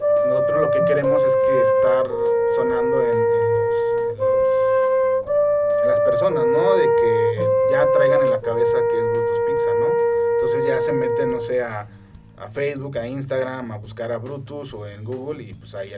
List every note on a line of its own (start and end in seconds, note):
0.00 1.02 D5
1.02 2.07 C5
2.09 4.18 A#4
4.18 5.23 C5
5.25 6.30 D5
6.30 7.35 A#4
7.36 8.42 C5
8.43 11.58 A#4